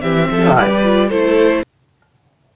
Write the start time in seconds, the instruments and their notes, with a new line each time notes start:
0.00 cello E3, viola C4, violin G4 E5
0.30 cello F3, violin A4
0.57 cello G3, viola G4, violin B4 D5
0.83 viola F4
1.08 cello A3, viola E4, violin A4 C5